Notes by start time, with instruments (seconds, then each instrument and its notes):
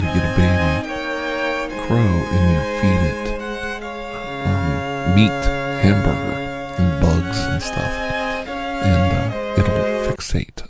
0.00 cello C4, viola D#4, violin D#5 G#5
0.83 cello A#3, violin C#5 G5
1.69 cello G#3, violin C5 G#5
3.39 viola G#4, violin F#5
3.80 violin C#5 F5
4.25 cello C#3
6.77 cello C#4
7.21 violin F#5
7.60 cello C4, violin D#5 G#5
8.45 cello C#4, violin C#5 F5
9.28 cello G#3, violin C5 D#5
9.74 viola F#4